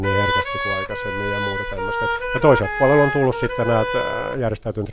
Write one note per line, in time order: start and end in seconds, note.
0.02 0.44 B4
0.44 0.88 C#5
0.88 1.76 B4
1.77 2.19 A#4
2.19 2.40 B4
2.40 2.62 A#4
2.62 3.27 G#4
3.31 3.48 A#4
3.48 4.36 B4